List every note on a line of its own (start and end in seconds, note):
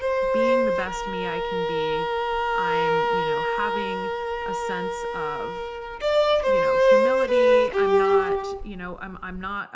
0.00 0.85 C5
0.85 6.00 A#4
6.00 6.42 D5
6.42 7.27 C5
7.27 7.70 B4
7.73 8.58 G4